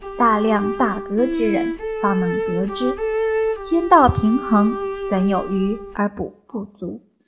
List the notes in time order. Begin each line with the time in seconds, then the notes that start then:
0.01 G4
1.17 E4
1.78 A4
2.68 G4
2.97 A4
3.56 G4